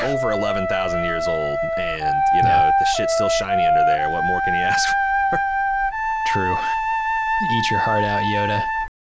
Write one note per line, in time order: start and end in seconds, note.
0.00 1.97 E5
1.99 2.94 G5
2.94 3.43 E5
3.46 3.96 F5
3.96 5.91 G5
5.91 8.86 A5